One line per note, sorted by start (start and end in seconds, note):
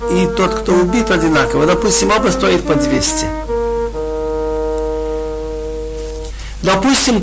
0.00 0.40 A#3
0.40 0.62 A3
0.67 0.86 G3
0.86 1.29 A3
1.31 2.15 A#3
2.15 2.59 C4
2.64 3.06 D4
3.06 3.46 D#4
3.46 3.90 A#3
3.92 6.30 D#3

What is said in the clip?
и тот, кто убит, одинаково. Допустим, оба стоят по 200. Допустим,